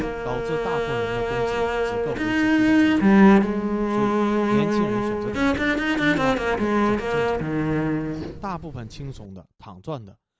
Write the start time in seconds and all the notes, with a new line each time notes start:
0.00 A#3
2.17 D#4
3.01 G3
3.41 G#3
5.34 C#4
5.57 D4
5.77 D#4
5.98 D4
6.17 C4
6.37 A#3
6.58 G#3
6.98 A#3
7.40 D#3